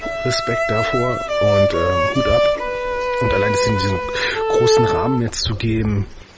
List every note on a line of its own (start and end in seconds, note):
0.00 1.28 E5
1.28 1.72 D5
1.72 2.13 C#5
2.13 2.57 D5
2.58 4.32 B4
4.33 5.20 A4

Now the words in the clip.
Respekt davor und ähm, Hut ab. Und allein das in diesen großen Rahmen jetzt zu geben,